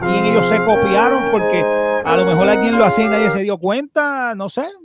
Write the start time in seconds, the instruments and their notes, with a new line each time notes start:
0.00 tuba F3, trombone C4, horn G#4, trumpet F5
0.68 tuba A#3, trombone C#4, horn A#4, trumpet G5
1.35 tuba G#3, trombone D#4, horn C5, trumpet G#5
2.03 tuba A#3, trombone C#4, horn A#4, trumpet F#5
2.38 tuba C4, trombone D#4
2.71 tuba C#4, trombone F4, horn G#4, trumpet F5
3.02 trombone G4, horn A#4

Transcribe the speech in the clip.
quién ellos se copiaron? Porque a lo mejor alguien lo hacía y nadie se dio cuenta, no sé,